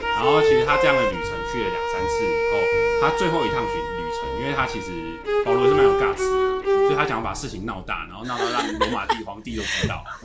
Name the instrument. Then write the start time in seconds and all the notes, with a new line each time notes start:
violin
0.00 A#4
0.22 A4
0.67 C5
1.12 A#4
5.24 G#4
5.45 G4
6.17 F#4
6.63 G4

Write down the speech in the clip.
然后其实他这样的旅程去了两三次以后，他最后一趟巡旅程，因为他其实保罗也是蛮有尬词的啦，所以他想要把事情闹大，然后闹到让罗马帝皇帝都知道